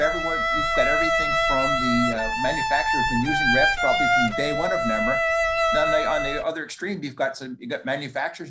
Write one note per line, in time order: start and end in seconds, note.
0.00 2.14 E5
2.17 3.24 A5
3.25 3.76 G5
3.76 4.30 F5
4.31 6.43 E5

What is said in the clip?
everyone you've got everything from the uh, manufacturer who've been using reps probably from day one of NEMRA then on the other extreme, you've got some you've got manufacturers.